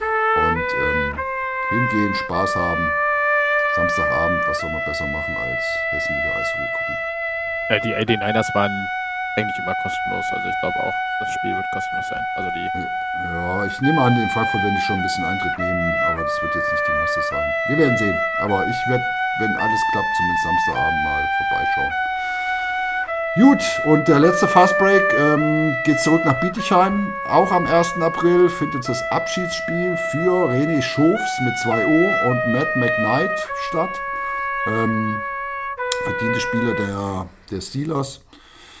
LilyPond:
\new Staff \with { instrumentName = "trumpet" } { \time 4/4 \tempo 4 = 52 a'8 b'8 c''4 d''2 | e''2. fis''4~ | fis''1 | g''4 fis''8 e''8 d''4 e''4 |
fis''4 a''4 g''4 fis''4 | e''4 d''4 e''4 cis''4~ | cis''4 e''2 fis''8 e''8 | dis''4 cis''2 b'4 | }